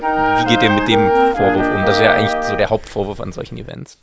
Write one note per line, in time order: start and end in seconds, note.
0.00 0.45 D#4
0.00 1.11 D#4
0.00 0.44 A#4
0.00 0.46 G5
0.44 0.89 G#3
0.44 0.89 C5
0.44 0.68 F5
0.68 0.78 G5
0.78 0.89 G#5
0.89 1.33 A#3
0.89 1.35 A#4
0.89 1.33 G5
1.11 1.33 C4
1.33 1.79 A#2
1.33 1.78 D4
1.33 1.57 G#4
1.33 1.55 F5
1.55 2.69 G4
1.55 2.67 D#5
1.78 2.69 D#3
1.78 2.67 A#3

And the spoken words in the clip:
Wie geht ihr mit dem Vorwurf um? Das ist ja eigentlich so der Hauptvorwurf an solchen Events.